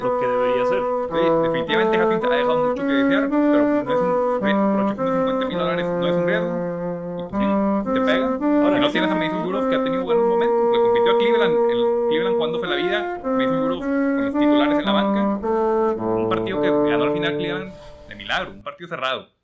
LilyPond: \new Staff \with { instrumentName = "bassoon" } { \time 4/4 \tempo 4 = 109 b2 e4 a4 | b4 cis'4 d'4 b4 | g4 c'4 f2~ | f4~ f16 g4 c'4 d'8.~ |
d'16 dis'4 c'4 ais4.~ ais16~ | ais2. f'4 | c'4 cis'4 d'4 g4 | a4 a,4 d2 | }